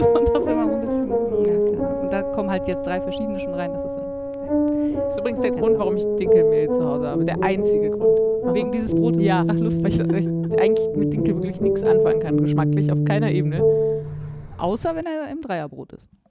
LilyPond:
\new Staff \with { instrumentName = "tuba" } { \time 4/4 \tempo 4 = 137 ais4 dis'8 cis'8 c'8 ais8 gis4 | cis'1~ | cis'2~ cis'16 d'4 cis'8.~ | cis'16 b8 a8 gis4 a4 b8.~ |
b16 e8 fis8 gis4 a4 b8.~ | b16 e2.~ e8. | a4 d8 e8 fis8 g8 a4 | d2. a4 | }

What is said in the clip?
Und das ist immer so ein bisschen, hm, ja, keine Ahnung. Und da kommen halt jetzt drei verschiedene schon rein. Das ist dann Das ist übrigens der Grund, Genau. warum ich Dinkelmehl zu Hause habe. Der einzige Grund. Mach wegen mal. dieses Brotes. Ja. Ach, weil lustig. ich, weil ich eigentlich mit Dinkel wirklich nichts anfangen kann, geschmacklich, auf keiner Ebene. Außer wenn er im Dreierbrot ist.